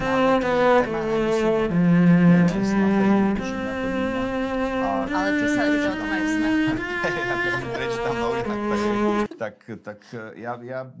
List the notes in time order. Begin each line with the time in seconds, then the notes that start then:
0.00 C4
0.42 B3
0.85 A3
1.69 F3
2.51 G3
3.38 C4
5.07 D4
5.92 D#4
6.77 F4
7.62 A#3
8.44 G#3